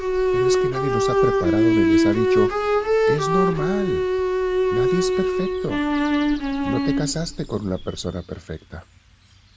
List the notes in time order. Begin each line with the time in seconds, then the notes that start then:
0.00 F#4
0.74 G4
1.44 E4
2.14 F#4
2.49 G#4
2.85 A4
3.18 G4
3.56 F#4
5.68 D4
6.39 C#4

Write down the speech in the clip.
pero es que nadie los ha preparado ni les ha dicho, es normal. Nadie es perfecto. No te casaste con una persona perfecta.